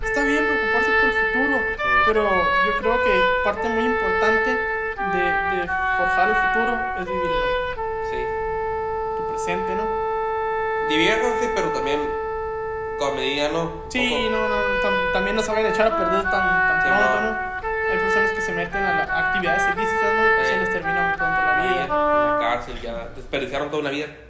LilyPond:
\new Staff \with { instrumentName = "oboe" } { \time 4/4 \tempo 4 = 85 a'2~ a'8 d''8 cis''4 | b'4 a'2 g'4 | fis'2 b'4 a'4~ | a'1~ |
a'1 | b'2 a'8 e'8 fis'4~ | fis'4 a'4. g'8 fis'8 g'8 | a'4. g'8 fis'4 d'4 | }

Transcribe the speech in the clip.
Está bien preocuparse por el futuro, Mm. pero yo creo que parte muy importante de, de forjar el futuro es vivir el hoy, Sí. tu presente, ¿no? Diviértanse, pero también con medida, ¿no? Un Sí, poco. no, no, tam- también no se vayan a echar a perder tan, tan Sí, pronto, no. ¿no? Hay personas que se meten a, la- actividades ilícitas, ¿no? Y pues Eh. se les termina muy pronto la vida. vida, una cárcel, ya desperdiciaron toda una vida.